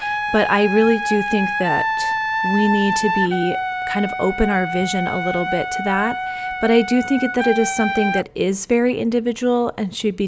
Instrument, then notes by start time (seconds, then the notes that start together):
trumpet
0.00 G#5
1.63 A5
3.30 F#5
7.39 G5